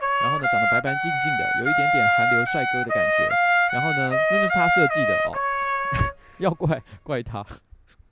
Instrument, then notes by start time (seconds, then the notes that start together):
trumpet
0.00 C#5
0.42 F5
0.85 F#5
1.64 F5
2.46 F#5
2.88 D#5
3.29 F5
3.69 F#5
4.10 D#5
4.49 F5
4.89 D#5
5.34 C#5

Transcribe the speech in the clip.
然后呢，长得白白净净的，有一点点韩流帅哥的感觉，然后呢，那就是他设计的哦，要怪怪他。